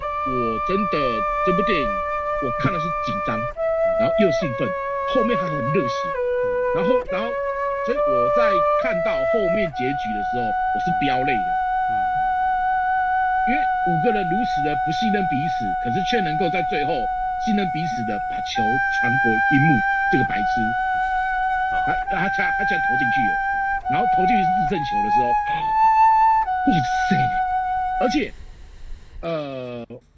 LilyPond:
\new Staff \with { instrumentName = "flute" } { \time 4/4 \tempo 4 = 68 d''1 | e''4 cis''2 b'4 | cis''4 d''4 e''4 fis''4~ | fis''1~ |
fis''1~ | fis''4 g''2 fis''4~ | fis''4 g''2 fis''4 | gis''4 a''4 fis''2 | }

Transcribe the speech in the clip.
我真的这部电影我看的是紧张，然后又兴奋，后面还很热血。嗯，然后然后，所以我在看到后面结局的时候，我是飙泪的。嗯。因为五个人如此的不信任彼此，可是却能够在最后信任彼此的把球传给樱木这个白痴，他他他他竟然投进去了，然后投进去是制胜球的时候，哇塞！而且，呃，